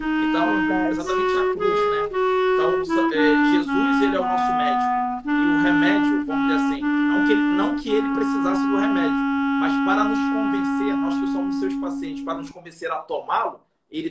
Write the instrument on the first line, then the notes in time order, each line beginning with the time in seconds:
clarinet
0.00 D#4
1.03 F#4
1.57 G#4
2.10 F#4
2.86 E4
3.13 D4
3.64 C#4
4.16 B3
5.24 D4
6.25 C#4
6.78 D4
7.84 C#4